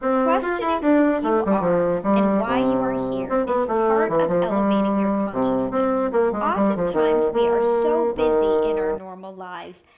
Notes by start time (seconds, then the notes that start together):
0.01 C4
0.41 F4
0.60 E4
0.81 D4
1.22 A3
1.45 G3
1.60 F3
2.03 G3
2.45 C3
3.29 C4
3.46 B3
3.67 A3
4.08 E3
4.28 F3
4.48 G3
5.32 C3
5.71 C4
6.12 A#3
6.32 G#3
6.55 G3
6.76 F3
6.93 D#3
7.32 A#3
8.16 D#3